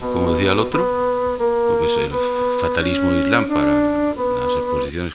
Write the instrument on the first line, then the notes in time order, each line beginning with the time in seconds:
bassoon
0.00 B2
0.71 B3
1.38 A#3
2.10 B3
2.78 C#4
3.48 D4
4.15 B3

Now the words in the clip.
como decía el otro, porque es el fatalismo islam para las exposiciones